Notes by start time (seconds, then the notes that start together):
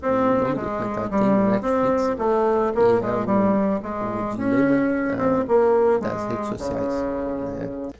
0.02 C4
0.55 G#3
1.10 G3
1.61 C4
2.18 A3
2.74 A#3
3.01 G#3
3.26 G3
3.82 G#3
4.36 C#4
5.17 C4
5.48 A#3
6.00 G#3
6.59 C#3